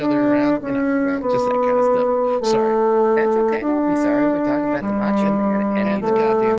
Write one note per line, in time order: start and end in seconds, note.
0.00 0.60 D4
0.61 1.20 C#4
1.20 2.40 B3
2.40 3.59 A3
3.59 4.79 D4
4.81 6.00 G3
6.00 6.58 A3